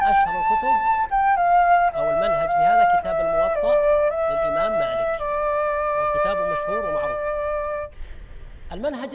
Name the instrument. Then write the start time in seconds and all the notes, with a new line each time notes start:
flute
0.00 G5
0.25 A5
1.10 G5
1.36 F5
1.92 E5
2.46 F5
3.02 E5
3.55 D5
4.10 E5
5.18 D5